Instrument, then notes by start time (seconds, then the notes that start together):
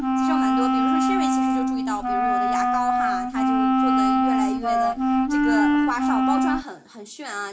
clarinet
0.00 C4
2.00 B3
3.32 C4
4.60 A#3
4.96 C4
5.27 D4
5.95 C4